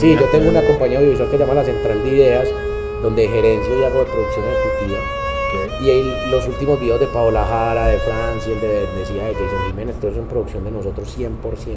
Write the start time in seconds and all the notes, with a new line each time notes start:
0.00 B4
0.39 A4
0.80 G#4
3.24 B4
4.07 C5
4.88 C#5
5.68 D#5
6.49 C#5
9.32 B4